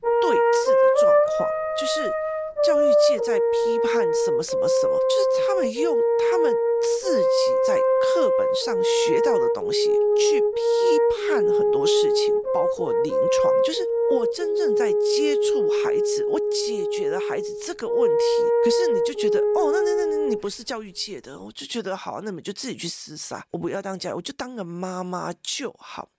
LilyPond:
\new Staff \with { instrumentName = "horn" } { \time 4/4 \tempo 4 = 94 ais'4 c''8 d''8 dis''2 | d''4 ais'2 c''4~ | c''4 ais'2 c''4~ | c''4. ais'4. gis'4~ |
gis'8 ais'4 gis'2 c''8 | ais'8 c''4 ais'4 gis'4.~ | gis'1 | ais'2 gis'2 | }